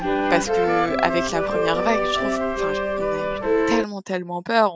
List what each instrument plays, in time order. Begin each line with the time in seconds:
0.00 tuba G3, viola D4, oboe B4, flute G5
0.45 tuba A3, viola A4, oboe C5, flute F5
0.65 tuba B3, oboe D5
0.85 tuba C4, viola G4, flute E5, oboe E5
1.08 oboe C5
1.30 tuba G3, oboe B4, flute D5
1.49 tuba A3, oboe C5
1.73 tuba B3, oboe D5
2.15 tuba C4, flute E5
2.39 oboe C5
2.56 tuba G3, flute D5
3.00 oboe B4
3.40 tuba A3, viola E4, oboe A4, flute C5